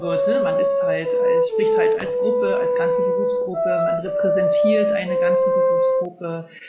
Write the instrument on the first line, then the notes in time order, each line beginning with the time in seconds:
horn
0.00 C#5
1.02 B4
1.49 A4
2.01 B4
3.53 E5
4.05 D5
5.05 C5